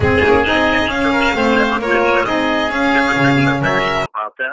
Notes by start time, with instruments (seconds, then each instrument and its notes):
0.00 double bass G#3, saxophone C4, oboe G#4, violin G#4
0.24 double bass A#3, saxophone C#4
0.45 double bass C4, saxophone D#4, violin D#5
0.87 double bass C#4, saxophone C#4, violin F5
1.12 oboe A#4
1.33 double bass A3, saxophone C4, oboe C5
1.78 double bass A#3, saxophone F4, oboe A#4, violin C#5
2.25 double bass C4, saxophone D#4, oboe G#4, violin D#5
2.70 double bass C#4, saxophone C#4, violin F5
3.16 double bass C#3
3.61 double bass F#3, oboe A#4, violin E5